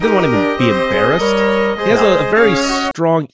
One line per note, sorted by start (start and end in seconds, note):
0.00 0.30 D#4
0.00 0.90 G4
0.00 0.57 A#4
0.00 2.35 D#5
0.31 0.57 D4
0.57 1.16 C4
0.57 1.16 C5
0.90 1.18 G#4
1.18 1.76 G3
1.18 1.76 A#4
1.18 1.77 C#5
1.76 2.35 G#3
1.76 2.65 G#4
1.76 2.34 C5
2.34 2.91 C#4
2.34 2.91 C#5
2.34 2.62 F5
2.62 2.91 F#4
2.62 2.91 D#5